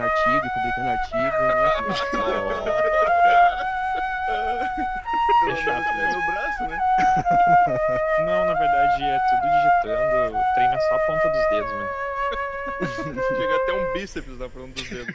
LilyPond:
\new Staff \with { instrumentName = "flute" } { \time 4/4 \tempo 4 = 137 dis''4 fis''4. e''8 dis''4 | cis''2 dis''4 f''4 | fis''2.~ fis''8 ais''8~ | ais''8 gis''2~ gis''8 fis''16 gis''16 fis''8~ |
fis''8 f''4 dis''2 f''8~ | f''8 fis''4 f''4 dis''4 fis''8~ | fis''8 dis''2 cis''4.~ | cis''2 c''2 | }